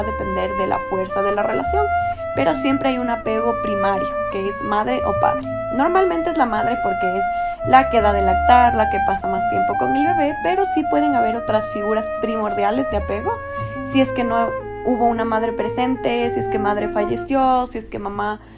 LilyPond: \new Staff \with { instrumentName = "flute" } { \time 4/4 \tempo 4 = 111 c''2 d''8 e''8 f''4 | e''2 d''2 | cis''4 d''4 e''2 | f''2 e''4 f''4 |
g''4 f''4 g''4 gis''8 fis''8 | f''4 dis''2 f''8 dis''8 | cis''2 c''4 gis'4 | ais'4. gis'8 g'4 f'4 | }